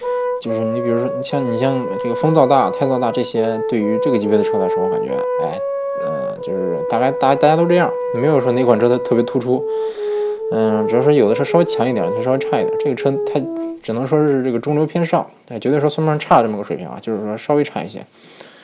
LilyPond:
\new Staff \with { instrumentName = "horn" } { \time 4/4 \tempo 4 = 139 b'4 cis''2 b'4~ | b'2.~ b'8. a'16~ | a'8. b'4 a'2 b'16~ | b'8. cis''2 b'4~ b'16~ |
b'1~ | b'2 a'4 gis'4 | a'2 b'8 gis'8 a'8 b'8~ | b'8 a'4. gis'4 e'4 | }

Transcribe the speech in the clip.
就是你比如说你像你像这个风噪大、胎噪大这些，对于这个级别的车来说，我感觉哎，呃，就是大概大大家都这样，没有说哪款车它特别突出，嗯，只要说有的车稍微强一点，它稍微差一点，这个车它。只能说是这个中流偏上，哎，绝对说算不上差这么个水平啊，就是说稍微差一些。